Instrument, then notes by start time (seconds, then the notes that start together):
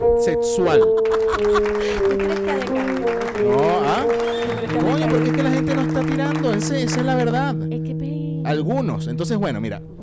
tuba
0.00 A#3
0.68 A3
1.35 G#3
1.97 G3
2.68 C4
3.01 A#3
3.32 G#3
3.99 A#3
4.65 D#3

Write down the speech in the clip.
sexual. ¿Tú crees que ha decaído? no? ¿ah? ¿Tú crees que ha Coño, decaído? porque es que la gente no está tirando. Ese- esa es la verdad. Es que Algunos. Entonces, bueno, mira,